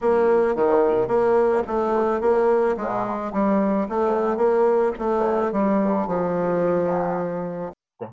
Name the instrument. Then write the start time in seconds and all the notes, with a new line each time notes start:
bassoon
0.01 A#3
0.55 D#3
1.07 A#3
1.67 A3
2.20 A#3
2.76 G#3
3.32 G3
3.88 A3
4.36 A#3
4.98 A3
5.52 G3
6.07 F3